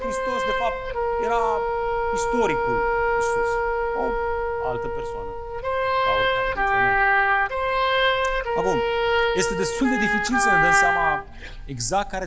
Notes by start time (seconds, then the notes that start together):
0.00 C5
0.94 A#4
5.62 C5
6.55 G4
7.50 C5
8.45 A#4
9.83 G#4
10.31 G4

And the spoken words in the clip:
Hristos, de fapt, era istoricul Isus. O altă persoană, ca oricare dintre noi. Acum, este destul de dificil să ne dăm seama exact care